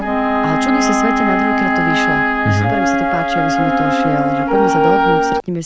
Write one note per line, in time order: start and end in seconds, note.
0.00 2.60 G#3
0.00 2.59 C4
0.00 4.45 G#4
0.00 2.60 D#5
2.59 5.40 C#4
2.59 3.54 C#4
2.59 4.48 F5
3.55 4.48 C4
4.46 5.40 A#3
4.46 5.40 A#4
4.46 5.40 G5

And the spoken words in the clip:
a čuduj sa svete, na druhýkrát to vyšlo. Mhm. Super mi sa to páči, aby som do toho šiel, že poďme sa dohodnúť, stretneme